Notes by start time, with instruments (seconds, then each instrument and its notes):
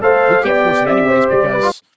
0.00 tuba A3, trombone A4, horn C5, trumpet F5
0.41 tuba B3, trombone G4, horn D5, trumpet G5
0.86 tuba C4, trumpet E5
1.08 horn C5
1.29 tuba G3, trumpet D5
1.51 horn B4
1.62 trombone F4